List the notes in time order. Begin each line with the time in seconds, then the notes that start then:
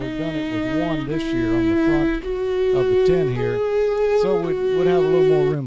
0.00 D#4
1.10 E4
2.22 F#4
3.35 G#4
4.43 F#4